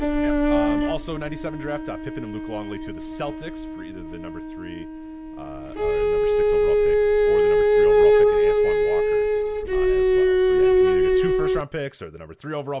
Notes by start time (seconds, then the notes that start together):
0.00 D4
0.94 D#4
5.76 G#4
9.67 F#4